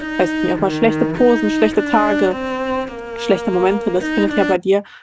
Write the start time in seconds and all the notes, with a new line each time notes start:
0.00 D#4
0.58 D#3
1.17 D#4
1.74 D4
2.31 C4
2.87 A#3
4.00 D#4
4.29 D4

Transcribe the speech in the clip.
weiß ich nicht, auch mal schlechte Posen, schlechte Tage, schlechte Momente. Das findet ja bei dir